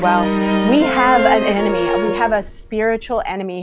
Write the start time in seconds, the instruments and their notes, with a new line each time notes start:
0.00 cello G3, viola D#4, violin A#4 D#5
0.75 cello A3, viola C4, violin C5 F5
1.36 violin D#5
1.53 cello A#3, viola F4, violin A#4 C#5